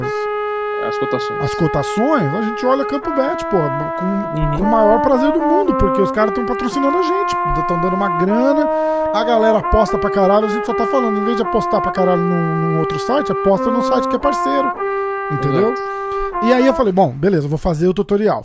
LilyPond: \new Staff \with { instrumentName = "trombone" } { \time 4/4 \tempo 4 = 114 gis'1~ | gis'4.~ gis'16 e'2~ e'16~ | e'8. d'4 dis'8 d'8 c'4 g'16~ | g'8. f'2. dis'16~ |
dis'2~ dis'16 f'8 g'4 gis'16~ | gis'16 g'4. f'4 g'4~ g'16~ | g'4.~ g'16 c'4~ c'16 f'4 | g'2. f'8 e'8 | }